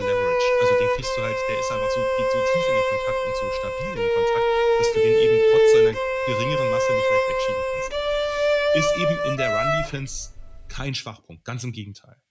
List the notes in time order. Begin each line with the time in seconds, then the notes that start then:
0.00 B4
1.02 C5
3.96 A#4
4.94 A4
5.93 C5
7.90 D5
9.37 E5